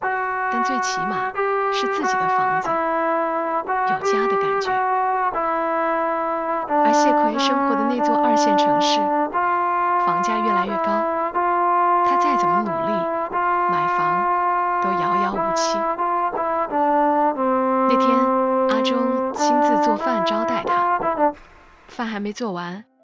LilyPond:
\new Staff \with { instrumentName = "trombone" } { \time 4/4 \tempo 4 = 90 fis'2 g'4 fis'4 | e'4. fis'8 g'4 fis'4 | e'2 d'4 cis'4 | d'2 f'2 |
e'4 f'2 e'4 | f'2. e'4 | f'8 e'8 d'4 c'2~ | c'4 d'4 e'4 f'8 e'16 d'16 | }